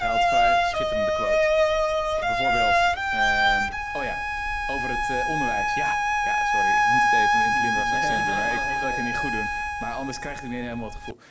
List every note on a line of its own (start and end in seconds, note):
0.00 0.73 F5
0.73 2.22 D#5
2.22 2.96 F5
2.96 3.70 G5
3.72 11.11 G#5